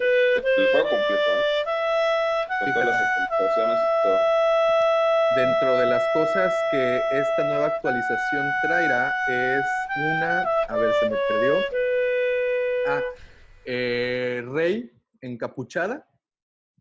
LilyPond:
\new Staff \with { instrumentName = "clarinet" } { \time 4/4 \tempo 4 = 146 b'4 c''4 d''2 | e''2 fis''2 | e''1~ | e''1~ |
e''2. fis''4~ | fis''1 | g''4 fis''8 e''8 d''4 cis''4~ | cis''8 b'2.~ b'8 | }